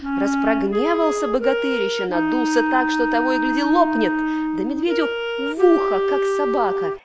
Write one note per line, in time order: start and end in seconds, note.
0.00 0.69 C#4
0.69 1.39 G#4
1.39 2.09 A#4
2.09 4.86 D#4
4.86 5.56 A#4
5.57 6.96 G4